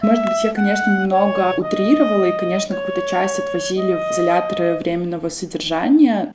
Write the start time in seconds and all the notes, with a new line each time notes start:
0.00 E5
0.54 F#5
1.09 C#5
1.61 D#5
2.68 C#5
3.75 D#5